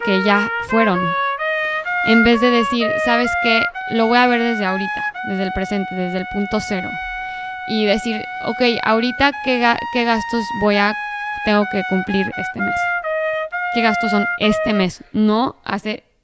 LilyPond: \new Staff \with { instrumentName = "trumpet" } { \time 4/4 \tempo 4 = 129 ais'4. c''8 cis''4 dis''4 | f''4 cis''4 dis''4 f''4 | fis''2 gis''4 fis''4~ | fis''1~ |
fis''1 | gis''4 ais''2 gis''4~ | gis''4 fis''4 gis''8 fis''8 f''4 | dis''4 f''2 dis''4 | }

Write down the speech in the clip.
que ya fueron. En vez de decir, ¿sabes qué? Lo voy a ver desde ahorita, desde el presente, desde el punto cero y decir, ok, ahorita qué, qué gastos voy a, tengo que cumplir este mes. ¿Qué gastos son este mes? No hace